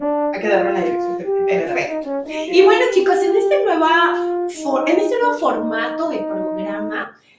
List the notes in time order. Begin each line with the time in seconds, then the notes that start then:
0.00 D4
0.42 F4
1.23 G4
1.65 F4
1.87 D#4
2.03 C#4
2.26 D#4
2.46 F4
2.88 G4
3.74 F4
4.54 D#4
5.20 D4
5.38 D#4